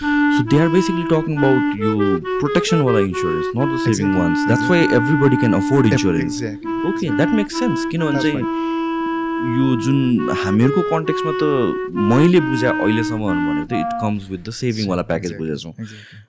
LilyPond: \new Staff \with { instrumentName = "clarinet" } { \time 4/4 \tempo 4 = 136 d'4 e'2 d'4 | a'8 g'8 fis'8 gis'8 a'8 g'8 fis'4 | e'4 d'2.~ | d'2. e'4 |
d'4 e'4 dis'4 e'4~ | e'2. fis'4 | gis'4 fis'2 f'4 | dis'2 d'4 ais4 | }